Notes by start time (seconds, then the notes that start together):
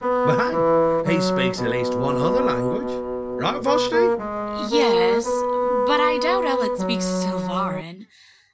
0.01 B3
0.51 E3
1.04 F#3
1.54 B2
3.64 B3
3.91 A#3
4.17 G#3
4.70 A#3
5.23 B3
6.77 F#3